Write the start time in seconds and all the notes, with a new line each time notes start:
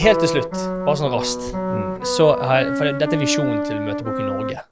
0.00 E3
0.50 F#3
1.01 B2
1.51 F#3
1.99 B3
2.52 C#4
3.03 D4
4.03 C4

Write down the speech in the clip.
Helt til slutt, bare sånn raskt, Mm. så for dette er visjonen til Møtebok i Norge.